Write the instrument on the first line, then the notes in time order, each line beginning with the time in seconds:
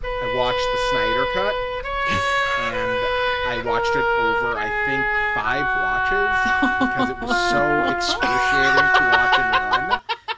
oboe
0.02 B4
1.83 C#5
2.72 B4
3.65 A#4
4.55 G#4
5.43 F#4
7.27 F4
8.18 F#4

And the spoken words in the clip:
I watched the Snyder cut, and I watched it over, I think, five watches because it was so excruciating to watch in one